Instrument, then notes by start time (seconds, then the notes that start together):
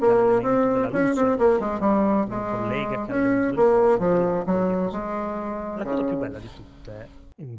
bassoon
0.00 A#3
0.42 C4
0.92 C#4
1.15 C4
1.38 A#3
1.59 G#3
1.80 G3
2.30 G#3
3.07 C#4
3.56 A#3
3.99 F3
4.46 F#3
4.91 G#3
5.83 C#3